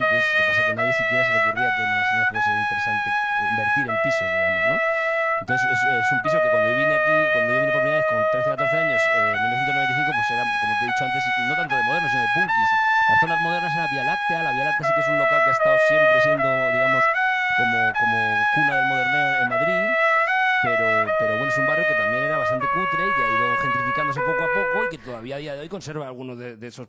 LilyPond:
\new Staff \with { instrumentName = "trumpet" } { \time 4/4 \tempo 4 = 77 dis''4 e''4 fis''4 gis''4~ | gis''4 e''2 fis''4 | dis''2. e''4 | fis''4 gis''4 fis''4 gis''4 |
a''4 gis''2 e''4 | dis''4 e''4 fis''4 gis''4 | fis''4 e''4 fis''8 e''8 dis''4~ | dis''4 cis''2 b'4 | }